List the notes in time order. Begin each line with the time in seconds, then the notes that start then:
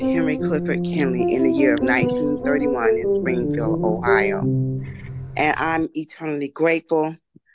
0.00 C4
0.39 F3
1.18 F4
1.38 E4
1.57 D4
1.80 C4
1.99 B3
2.42 C4
2.60 B3
2.80 A3
3.02 G3
3.22 F3
3.40 D3
3.62 E3
3.78 F3
4.05 G3
4.40 C3